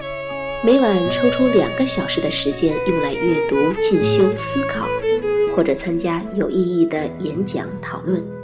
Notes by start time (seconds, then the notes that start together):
0.00 C#5
2.69 B4
3.12 A#4
3.52 B4
3.75 A4
3.93 G#4
4.37 C#5
4.82 B4
5.01 A4
5.21 G#4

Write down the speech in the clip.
每晚抽出两个小时的时间用来阅读、进修、思考，或者参加有意义的演讲讨论，